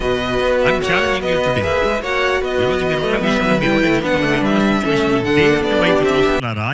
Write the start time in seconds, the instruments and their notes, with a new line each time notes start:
0.00 cello B2, viola F#4, violin B4 D#5
0.40 cello B3
0.61 violin E5
0.80 cello A#3, violin C#5 F#5
1.20 cello B3, violin B4 D#5
1.60 cello A#3, viola G#4, violin E5
1.84 cello G#3
2.01 cello A#3, viola F#4, violin C#5 F#5
2.40 cello B3, violin B4 D#5
3.01 cello A3
3.18 cello G3, viola B3, violin E5
3.41 cello F#3
3.60 cello G3, viola E4, violin G5
3.83 cello A3
4.02 cello B3, viola D4, violin F#5
4.21 cello A3
4.41 cello G3, violin E5
4.82 cello A3, viola C#4, violin A4
5.22 cello D3, viola D4, violin F#5
5.62 cello B3, violin D5
5.85 violin G4
6.02 cello C4, violin E5
6.25 cello B3